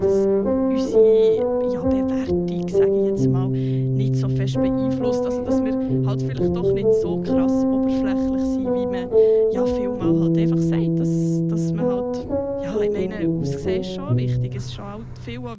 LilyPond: \new Staff \with { instrumentName = "tuba" } { \time 4/4 \tempo 4 = 132 g4 c'4 a4 b4 | c'4 f4 g4 c4~ | c2 c'4 b4 | c'4 c4 f8 g8 a8 f8 |
c'2. b4 | a4 b4 e2~ | e2 b4 cis'4 | gis8 fis8 e8 cis8 fis4 b,4 | }